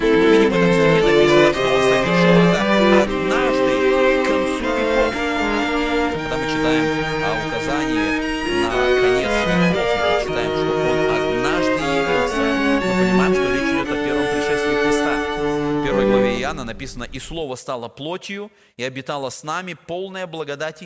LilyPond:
<<
  \new Staff \with { instrumentName = "violin" } { \time 4/4 \tempo 4 = 117 a'4 c''4 d''4 dis''4 | d''2 c''2~ | c''4 f''2. | g''2.~ g''8 gis''8 |
ais''4 fis''4 f''8 fis''16 gis''16 f''4 | dis''2. f''4 | fis''4 a''4 gis''4 fis''4~ | fis''2. b'4 | }
  \new Staff \with { instrumentName = "violin" } { \time 4/4 e'4 a'4. b'8 c''4~ | c''4 b'4 g'2~ | g'4 c''4 ais'2~ | ais'1~ |
ais'4 dis''2 d''4 | ais'2~ ais'8 c''8 cis''4~ | cis''2~ cis''8. b'16 a'4~ | a'2. g'4 | }
  \new Staff \with { instrumentName = "viola" } { \time 4/4 c'2 f'4 g'4 | gis'4 g'8 f'8 dis'2~ | dis'2 d'2 | dis'1~ |
dis'8 f'8 fis'4 b'4 ais'8 gis'8 | fis'2. gis'4 | cis'4 fis'4. e'8 d'4~ | d'1 | }
  \new Staff \with { instrumentName = "cello" } { \time 4/4 a8 g8 f8 e8 d4 c4 | f4 g4 c'2~ | c'4 a4 ais8 gis8 ais4 | dis2. dis'4~ |
dis'8 cis'8 b8 ais8 gis8 f8 ais4 | dis2 dis'4 cis'8 b8 | a8 gis8 fis4 cis'4 d'4~ | d'2 d4 g4 | }
>>